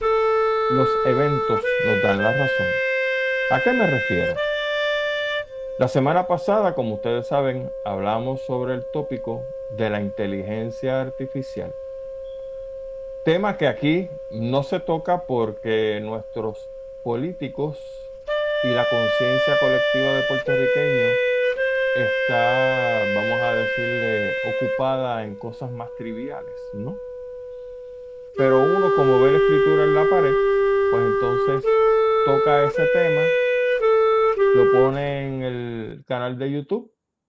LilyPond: \new Staff \with { instrumentName = "clarinet" } { \time 4/4 \tempo 4 = 55 a'4. b'8 c''2 | d''4 c''2.~ | c''1~ | c''1~ |
c''8. d''2 b'4 c''16~ | c''2~ c''8. b'4~ b'16~ | b'2 g'2~ | g'4 a'4 b'4 a'8 g'8 | }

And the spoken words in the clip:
los eventos nos dan la razón. ¿A qué me refiero? La semana pasada, como ustedes saben, hablamos sobre el tópico de la inteligencia artificial. Tema que aquí no se toca porque nuestros políticos y la conciencia colectiva de puertorriqueños está, vamos a decirle, ocupada en cosas más triviales, ¿no? Pero uno, como ve la escritura en la pared, pues entonces toca ese tema, lo pone en el canal de YouTube